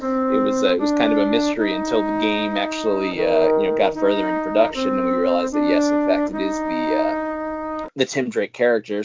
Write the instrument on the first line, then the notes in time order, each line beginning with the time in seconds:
bassoon
0.00 C4
0.77 D4
1.57 D#4
3.15 D#3
3.94 D#4
4.73 C4
5.51 D4
6.32 D#4